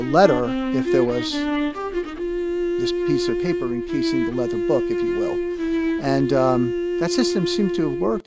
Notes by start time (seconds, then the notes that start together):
0.00 D#4
0.22 D4
0.43 C4
0.84 F4
1.11 D#4
1.31 D4
1.74 G4
1.93 F4
2.05 D#4
2.16 F4
3.88 E4
4.32 F4
5.58 E4
6.05 F4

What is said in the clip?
letter if there was this piece of paper encasing the leather book, if you will. And um, that system seems to have worked,